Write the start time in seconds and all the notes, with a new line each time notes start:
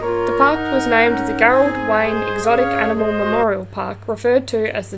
0.00 A#3 F4 A#4 C#5
0.51 D#4 F#5
1.00 C#4
1.49 C4 G#4 G#5
1.98 G#3 G#4 C5
2.43 C#4 C#5 F5
2.94 G#3 C5 D#5
3.20 F#4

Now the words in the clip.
The park was named the Garold Wayne Exotic Animal Memorial Park, referred to as the